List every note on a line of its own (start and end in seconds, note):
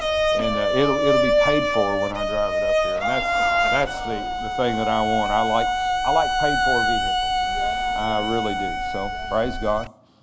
0.00 0.41 D#5
0.41 2.12 D5
2.15 3.00 D#5
3.00 3.86 F5
3.86 9.86 F#5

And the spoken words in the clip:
and uh, it'll it'll be paid for when I drive it up here, and that's that's the, the thing that I want. I like I like paid for vehicles, I really do. So praise God.